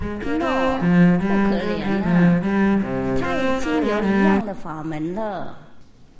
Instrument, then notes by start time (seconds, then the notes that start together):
cello
0.01 G#3
0.23 A#3
0.40 C4
0.80 F3
1.19 G3
1.60 G#3
1.83 G3
2.04 F3
2.42 G3
2.82 C3
3.24 C4
3.62 A#3
3.82 G#3
4.02 G3